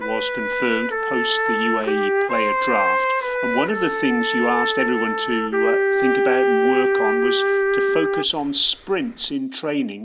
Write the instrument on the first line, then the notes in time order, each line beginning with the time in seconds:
trumpet
0.00 B4
0.90 A4
1.86 G4
2.29 C5
3.21 B4
3.68 A4
5.52 G4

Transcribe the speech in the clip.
was confirmed post the UAE player draft. And one of the things you asked everyone to uh, think about and work on was to focus on sprints in training.